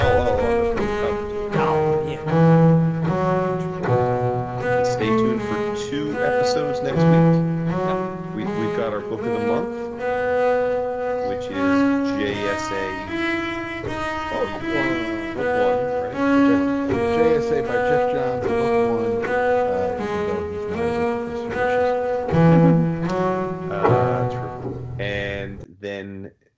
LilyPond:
\new Staff \with { instrumentName = "double bass" } { \time 4/4 \tempo 4 = 78 b8 ais8 gis4 dis4 e4 | fis4 b,4 b8 a8 gis4 | b4 e4 fis4 gis4 | ais4 b2 cis'4 |
dis'4 e'4 dis'4 e'4 | b4 cis'4 ais4 b4 | ais4 b4 gis4 ais4 | b4 e4 fis4 b,4 | }